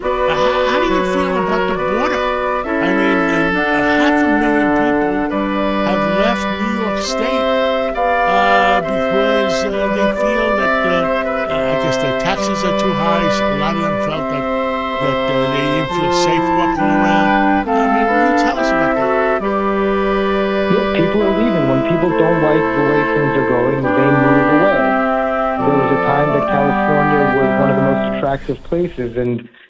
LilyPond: <<
  \new Staff \with { instrumentName = "flute" } { \time 4/4 \tempo 4 = 68 d''4 cis''4 d''4 e''4 | fis''2 d''2 | e''4 f''4 e''4 d''4 | e''2 d''2 |
e''2 a''4 g''4 | f''4 e''4 d''2 | e''4 c''2 d''4 | e''4 d''2 e''4 | }
  \new Staff \with { instrumentName = "oboe" } { \time 4/4 b'4. ais'8 b'4 a'4~ | a'2 b'2 | c''4 d''4 c''4 b'8 d''8~ | d''8 c''16 b'16 c''4 b'2 |
c''2. b'4 | a'4 g'8 a'8 b'2~ | b'4 a'2 g'4~ | g'4 a'4 g'2 | }
  \new Staff \with { instrumentName = "clarinet" } { \time 4/4 fis'2. e'4 | d'2. g'4~ | g'1~ | g'1~ |
g'2 f'8 e'8 d'4 | c'8 d'8 e'8 fis'8 g'2 | e'2. d'4 | c'4. b16 a16 b4 g4 | }
  \new Staff \with { instrumentName = "bassoon" } { \time 4/4 b4 fis4 b4 cis'4 | d'4 d4 g2 | c'4 b4 c'4 g8 b8 | c'4 c4 g2 |
c'4 c4 f4 g4 | a8 b8 c'4 g2 | gis4 a2 b4 | c'4 f4 g4 c4 | }
>>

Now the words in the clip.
how, how, do you feel about the border? I mean, uh, half a million people have left New York State uh, because uh, they feel that, uh, I guess, their taxes are too high. A lot of them felt that that uh, they didn't feel safe walking around. I mean, you tell us about that. Yeah, people are leaving. When people don't like the way things are going, they move away. There was a time that California was one of the most attractive places, and